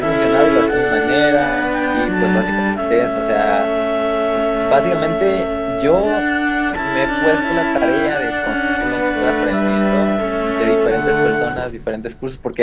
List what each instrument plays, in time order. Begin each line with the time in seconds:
0.00 cello C#4 E4, viola A4, clarinet E5
0.68 cello D4, clarinet F#5
1.38 cello B3, viola B4
1.71 clarinet G5
2.07 cello F#3, viola A4, clarinet A5
2.46 cello G3
2.75 cello A3 C#4, clarinet E5
6.03 cello D4, clarinet F#5
6.73 cello C#4 E4, clarinet A5
7.08 cello D4
7.43 cello E4
7.79 clarinet G5
8.08 cello D4, clarinet F#5
8.45 cello C#4
8.80 cello B3, viola B4
9.14 cello A3
9.49 cello G3, clarinet E5
10.17 cello A3 C#4, viola A4
10.88 cello D3 A3, clarinet F#5